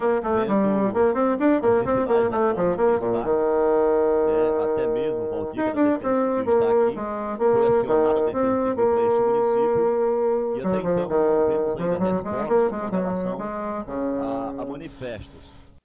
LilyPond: \new Staff \with { instrumentName = "bassoon" } { \time 4/4 \tempo 4 = 130 ais8 a8 g4 ais8 c'8 d'8 ais8 | c'8 ais8 a8 f8 ais8 ais,8 dis4~ | dis1 | dis'8 d'8 c'4 ais4 gis4 |
ais4 dis4 c'4 ais4~ | ais2. fis8 f8 | dis4. f8 fis8 gis8 ais8 gis8 | fis4 gis4 cis2 | }